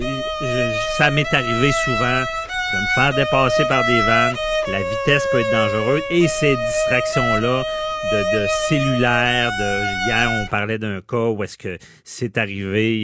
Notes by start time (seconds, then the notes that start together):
0.01 D#5
1.24 E5
2.48 F#5
3.10 D#5
3.71 E5
4.34 D#5
4.64 C#5
6.20 D#5
7.12 E5
7.40 D#5
9.25 F#5